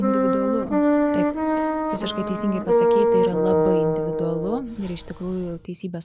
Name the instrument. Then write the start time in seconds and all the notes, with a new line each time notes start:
bassoon
0.00 C4
0.70 D4
1.34 D#4
1.99 G#3
2.66 A#3
3.30 D#3